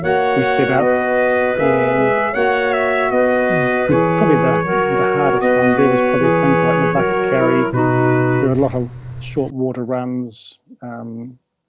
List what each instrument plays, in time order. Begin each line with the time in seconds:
0.00 tuba A#3, saxophone F#4, clarinet C#5, trumpet F#5
0.79 tuba B3, clarinet B4, trumpet D#5
1.57 tuba A#3, saxophone G#4, trumpet E5
1.94 tuba G#3
2.32 tuba A#3, saxophone F#4, clarinet C#5, trumpet F#5
2.72 trumpet E5
3.10 tuba B3, clarinet B4, trumpet D#5
3.88 tuba E3, saxophone G#4, trumpet C#5
4.63 tuba F#3, saxophone F#4, clarinet A#4
5.40 tuba B3, clarinet B4, trumpet D#5
5.78 trumpet C#5
6.17 tuba E3, saxophone G#4
6.94 tuba F#3, saxophone F#4, clarinet A#4
7.35 saxophone E4
7.71 tuba B2, saxophone D#4, clarinet F#4, trumpet B4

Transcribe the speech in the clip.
we set up, and the probably the the hardest one there was probably things like the bucket carry. There are a lot of short water runs, um,